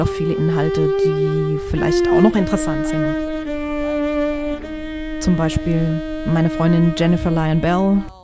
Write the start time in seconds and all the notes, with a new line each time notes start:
0.01 G4
1.75 F4
2.33 D#4
3.45 D4
4.62 D#4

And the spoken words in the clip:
auch viele Inhalte, die vielleicht auch noch interessant sind. Zum Beispiel meine Freundin Jennifer Lyon Bell,